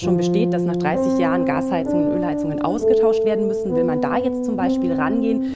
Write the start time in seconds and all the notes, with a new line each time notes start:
0.02 F3
0.91 C4
1.85 D4
2.79 A3
3.69 B3
4.59 C4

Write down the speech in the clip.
schon besteht, dass nach 30 Jahren Gasheizungen und Ölheizungen ausgetauscht werden müssen. Will man da jetzt zum Beispiel rangehen?